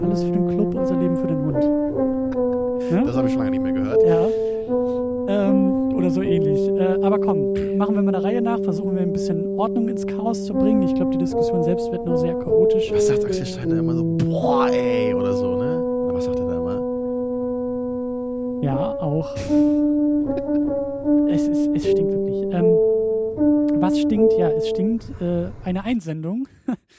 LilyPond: \new Staff \with { instrumentName = "tuba" } { \time 4/4 \tempo 4 = 77 f4 c'4 d'8 c'8 b4 | c'4 a4 b4 c'4 | g1~ | g4. c'4 ais4 b8 |
a8 gis8 fis8 e4 b4.~ | b1 | cis'4 d'4 cis'16 d'16 cis'8 d'4 | g4 a4 d'4 a4 | }